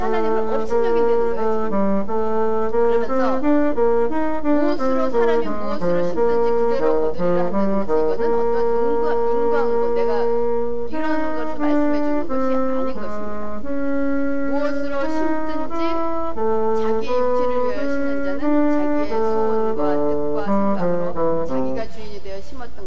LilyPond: \new Staff \with { instrumentName = "bassoon" } { \time 4/4 \tempo 4 = 88 a4 ais4 a8 g8 a4 | ais8 c'8 d'8 ais8 dis'8 d'8 c'8 ais8 | gis8 f8 ais4 dis8 f8 g8 dis8 | ais1 |
dis'4 d'4 c'4 gis4 | cis'2 dis'4 e'4 | a4 b4 cis'4 d'4 | a4 d4 g8 f8 e8 c8 | }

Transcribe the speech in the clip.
하나님을 업신여긴다는 거예요 지금요. 그러면서 무엇으로 사람이 무엇으로 심든지 그대로 거두리라 한다는 것은 이거는 어떤 인과, 인과응보 내가 이런 것을 말씀해 주는 것이 아닌 것입니다. 무엇으로 심든지 자기의 육체를 위하여 심는 자는 자기의 소원과 뜻과 생각으로 자기가 주인이 되어 심었던